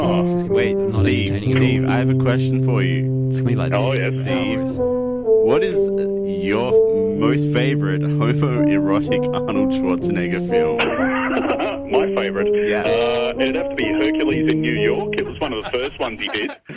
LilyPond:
\new Staff \with { instrumentName = "tuba" } { \time 4/4 \tempo 4 = 126 f4 g4 g,4 c4~ | c1~ | c4 c'4 b4 a4 | g2 a4 d4~ |
d2 d'4 b4 | c'4 f4 ais4 c'4 | cis'4 g4 gis4 ais4 | c'8 cis'8 dis'4 dis4 gis4 | }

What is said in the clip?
Oh, It's gonna Wait, be not Steve, entertaining Steve, at all. I have a question for you. It's going to be like this Oh, yes, for Steve. hours. What is uh, your most favorite homoerotic Arnold Schwarzenegger film? My favourite. Yeah. Uh, it'd have to be Hercules in New York. It was one of the first ones he did.